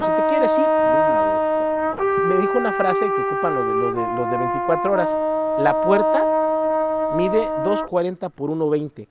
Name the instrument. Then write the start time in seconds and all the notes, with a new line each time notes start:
trombone
0.00 D#4
1.98 G4
3.94 F4
4.92 D#4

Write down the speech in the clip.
Si te quieres ir. De una vez, cabrón. Me dijo una frase que ocupan los de, los de, los de 24 horas. La puerta mide 2.40 por 1.20.